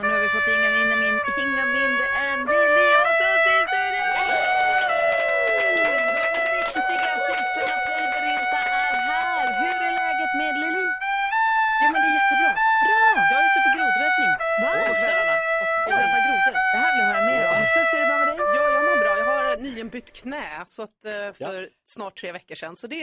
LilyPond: \new Staff \with { instrumentName = "trumpet" } { \time 4/4 \tempo 4 = 98 d''2 cis''2 | d''4 e''4 fis''2 | e''2. fis''4~ | fis''1~ |
fis''2 g''8 a''4 g''8~ | g''8 a''4 g''4 fis''4 e''8~ | e''2 g''4 fis''4 | e''2 d''2 | }